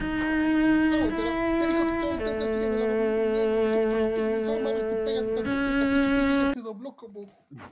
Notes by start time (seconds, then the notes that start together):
0.00 D#4
1.10 E4
2.18 A3
5.45 C#4